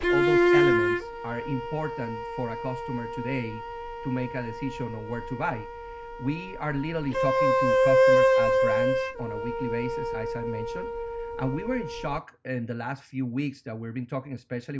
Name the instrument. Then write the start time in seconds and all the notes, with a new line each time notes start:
violin
0.02 F4
1.00 A#4
7.13 C5
9.14 A#4